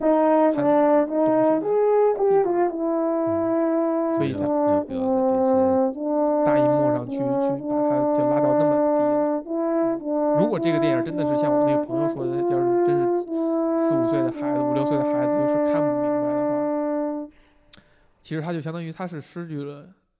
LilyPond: \new Staff \with { instrumentName = "horn" } { \time 4/4 \tempo 4 = 111 dis'4 d'4 dis'4 gis'4 | g'8 f'8 e'2. | d'4 c'2 d'4~ | d'4 cis'4 d'2~ |
d'4. e'4 d'4 e'8~ | e'8 d'4. e'8 f'4.~ | f'8 e'2 d'4.~ | d'1 | }